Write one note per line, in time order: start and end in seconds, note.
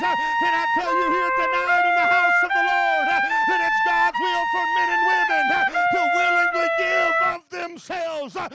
0.00 0.81 A#5
0.85 1.66 C5
1.66 2.47 F5
2.48 3.29 G5
3.29 4.10 A5
4.13 4.91 A#5
4.91 5.29 A5
5.29 5.69 G5
5.73 6.52 F5
6.52 7.33 E5